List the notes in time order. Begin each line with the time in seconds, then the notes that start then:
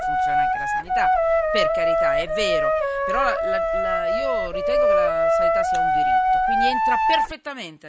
0.00 F#5
0.53 G#5
0.87 F#5
1.15 E5
1.41 D#5
1.67 E5
2.26 D#5
2.80 C#5
3.36 E5
4.52 D5
5.07 E5
5.62 F#5
6.46 G5
6.70 A5